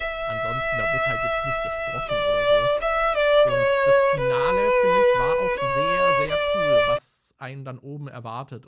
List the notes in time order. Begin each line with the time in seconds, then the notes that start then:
0.00 E5
2.08 D5
2.81 E5
3.14 D5
3.49 C#5
4.17 B4
5.57 C#5
6.29 D5